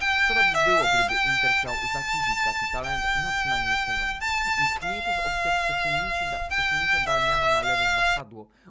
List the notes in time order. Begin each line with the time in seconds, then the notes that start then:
0.00 G5
0.54 E5
0.82 F5
1.08 G5
1.67 A5
2.83 G5
4.20 A5
4.81 F5
6.50 G5
7.06 E5
7.62 F5